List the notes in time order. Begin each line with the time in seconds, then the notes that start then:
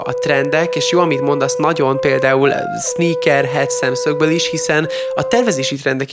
0.00 B4
1.90 C5
2.40 F5
2.85 B4
4.83 C5